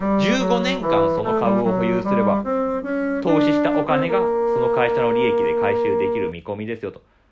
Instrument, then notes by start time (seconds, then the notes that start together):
bassoon
0.00 G3
0.38 F#3
0.81 E3
1.23 A3
1.42 G3
1.64 F#3
2.03 G3
2.43 C4
2.83 C#4
3.26 D4
3.87 C4
4.08 A#3